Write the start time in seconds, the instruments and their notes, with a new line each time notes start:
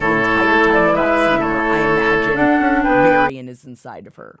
0.00 bassoon A2, clarinet E4, oboe A4, flute C#5
0.45 bassoon A3
0.72 flute D5
0.92 bassoon G#3, oboe B4, flute E5
1.39 bassoon A3, oboe A4, flute C#5
2.33 clarinet D4, bassoon D4, flute F#5
2.60 bassoon C#4
2.83 bassoon B3, oboe B4, flute G5